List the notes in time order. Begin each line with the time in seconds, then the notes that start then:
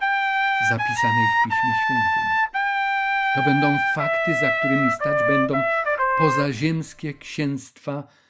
0.00 G5
0.77 G#5
0.96 A#5
1.49 A5
2.53 G5
3.98 E5
4.99 D5
5.52 E5
5.84 D5
5.98 C5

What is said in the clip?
zapisanej w Piśmie Świętym. To będą fakty, za którymi stać będą pozaziemskie księstwa,